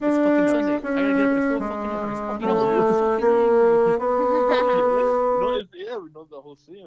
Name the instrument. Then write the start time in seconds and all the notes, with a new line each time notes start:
bassoon
0.00 D4
0.83 C#4
1.59 G#3
2.41 A3
3.20 A#3
3.98 B3